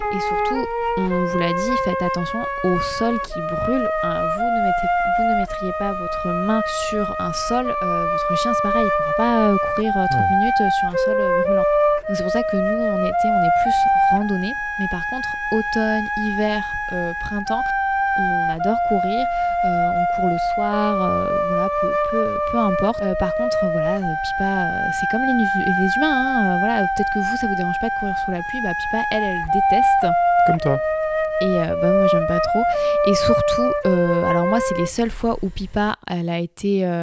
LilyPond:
\new Staff \with { instrumentName = "flute" } { \time 4/4 \tempo 4 = 55 gis'8 ais'8 c''4 cis''4 dis''4 | f''4 dis''2 d''4~ | d''4 g''4 c''8 d''8 dis''4 | f''8 g''8 gis''2. |
g''4 f''2 d''4~ | d''4 dis''4 g''2~ | g''2 gis''4 g''8 f''8 | dis''4 d''8 dis''16 f''16 d''4 c''4 | }